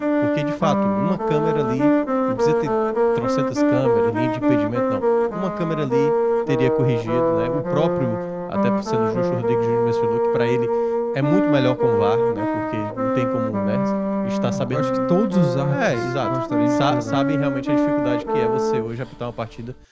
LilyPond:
\new Staff \with { instrumentName = "bassoon" } { \time 4/4 \tempo 4 = 102 d'4 g4 a4 d'8 c'8 | ais8 a8 ais8 c'8 d'8 ais8 dis'8 d'8 | c'8 ais8 gis4 ais4 dis4 | e4 f4. g8 a8 f8 |
ais2. d'4 | ais4 dis'4 c'4 g4~ | g4 c'4 f4 f'8 e'8 | d'4 cis'4 d'4 a4 | }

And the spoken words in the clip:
Porque, de fato, uma câmera ali, não precisa ter trocentas câmeras, linha de impedimento, não. Uma câmera ali teria corrigido, né? O próprio, até sendo justo, o Rodrigo Júnior mencionou que para ele é muito melhor com VAR, né? Porque não tem como, né? Estar Não, eu sabendo. acho que todos os árbitros É, exato. gostariam de Sa- VAR. sabem realmente a dificuldade que é você hoje apitar uma partida